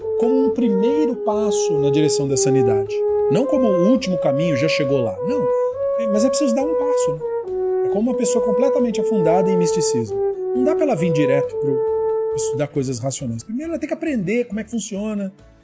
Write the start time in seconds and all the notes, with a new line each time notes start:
0.00 A4
0.56 A#4
1.13 G#4
2.28 G4
2.85 G#4
3.42 C5
4.01 C#5
5.16 B4
5.73 C#5
6.58 B4
7.19 A#4
7.43 F#4
8.07 B4
8.91 A4
10.06 G4
10.33 F#4
10.95 B4
11.50 A4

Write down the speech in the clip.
como um primeiro passo na direção da sanidade. Não como o último caminho, já chegou lá. Não. É, mas é preciso dar um passo. Né? É como uma pessoa completamente afundada em misticismo. Não dá para ela vir direto para estudar coisas racionais. Primeiro ela tem que aprender como é que funciona.